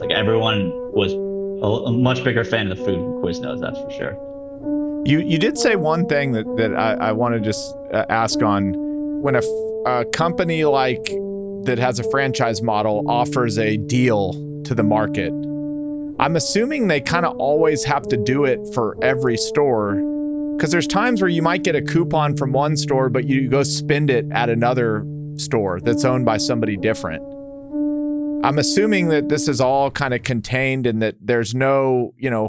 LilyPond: \new Staff \with { instrumentName = "tuba" } { \time 4/4 \tempo 4 = 65 b4 g4 fis4 b4 | cis'4 d'4 ais4 b4 | cis'4 d'4 a4 b8 a8 | g4 a4 d2 |
d'4. cis'4 b8 a8 gis8~ | gis8 a4 d'2 d8~ | d1 | d'4 cis'4 d'2 | }